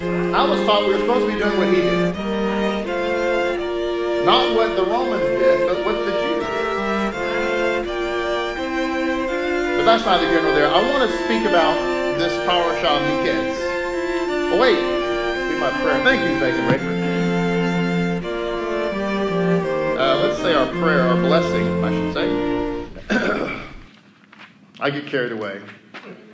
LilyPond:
<<
  \new Staff \with { instrumentName = "violin" } { \time 4/4 \tempo 4 = 84 c''2 d''4 dis''4 | f''4 d''2 c''4 | d''4 e''4 f''4 g''4~ | g''4 f''4 g''4 a''4~ |
a''4 g''2 a''4~ | a''4 g''2~ g''8 f''8~ | f''4. d''2 c''8 | d''8 dis''8 c''2 ais'4 | }
  \new Staff \with { instrumentName = "violin" } { \time 4/4 gis'2. ais'4 | c''4 ais'2 c''4 | ais'2 c''4 d''4 | c''4. b'8 c''2 |
d''2 c''2 | d''4. c''4. ais'8 a'8~ | a'4. f'4 g'4. | f'8 dis'8 f'4. dis'8 d'4 | }
  \new Staff \with { instrumentName = "viola" } { \time 4/4 f'4 dis'4 f'4 ais4 | f'1~ | f'4 g'4 f'2 | e'4 f'4 g'4 f'4~ |
f'2 e'4 f'4~ | f'2 d'8 e'4 c'8~ | c'4. ais2~ ais8~ | ais2 a4 f4 | }
  \new Staff \with { instrumentName = "cello" } { \time 4/4 f8 g8 gis4 g8 f8 g4 | a4 ais2 a4 | ais4 a8 g8 a4 ais4 | c'4 d'4 e'4 f'8 e'8 |
d'8 c'8 ais4 c'4 f'8 e'8 | d'8 c'8 ais8 c'4 c4 f8~ | f4. ais8 a8 g8 f8 dis8 | d8 c8 f4 f,4 ais,4 | }
>>